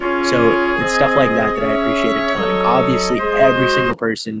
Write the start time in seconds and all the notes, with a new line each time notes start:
0.00 C#4 F4 G#4 C#5
0.78 C4 G#4 D#5
1.54 C#4 C#5 E5
2.36 F#3 A4 D#5
3.17 G#3 G#4 C5
3.54 F#4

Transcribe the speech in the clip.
so it's stuff like that that i appreciate a ton and obviously every single person